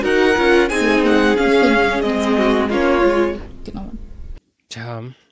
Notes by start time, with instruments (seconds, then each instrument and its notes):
0.00 cello D#4, viola F#4, violin A#4 F#5
0.37 cello C#4, viola F4
0.68 cello C4, viola D#4, violin G#4 G#5
1.05 violin F#5
1.37 viola C#4, cello C#4, violin F5
2.01 cello G#3, viola C4, violin D#5
2.37 violin F#4
2.69 cello A#3, viola C#4, violin F4 C#5
3.01 cello G#3, viola F4